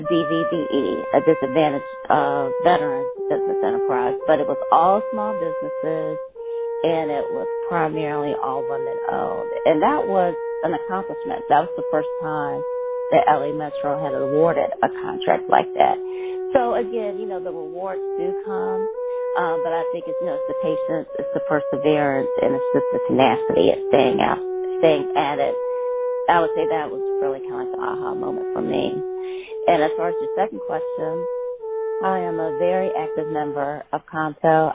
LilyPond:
\new Staff \with { instrumentName = "horn" } { \time 4/4 \tempo 4 = 57 d''8 c''4. b'4 g'4 | c''2 ais'4. a'8 | ais'2. b'4~ | b'4 cis''4 fis'2~ |
fis'4 g'8 a'8 b'4 c''4 | cis''4 b'4 a'8 g'8 fis'4 | b'4 a'8 g'8 fis'2 | a'4 b'4 a'2 | }